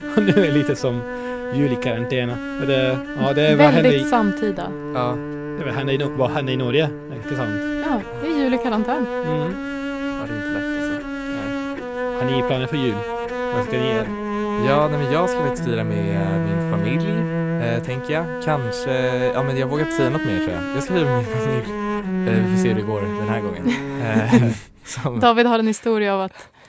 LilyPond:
\new Staff \with { instrumentName = "cello" } { \time 4/4 \tempo 4 = 79 d'4 b2 cis'4 | d'2 d2~ | d4. d'4 ais4 b8~ | b8 cis'4 d'4 cis'4 b8~ |
b8 ais4 b8 a8 gis4 b8~ | b8 e2. b8~ | b2 e'8 dis'8 cis'8 b8 | a8 gis8 fis4 gis4 cis4 | }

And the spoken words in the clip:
Och nu är det lite som jul i karantän. Det, ja, det är Väldigt i, samtida. Ja, det är vad händer, i, vad händer i Norge, inte sant? Ja, det är jul i karantän. Mm. ja, det är inte lätt alltså. Nej. Har ni planer för jul? Vad ska ni göra? Ja, nej, men jag ska faktiskt fira med eh, min familj, eh, tänker jag. Kanske, ja men jag vågar inte säga något mer tror jag. Jag ska fira med min familj. Eh, vi får se hur det går den här gången. Eh, som- David har en historia av att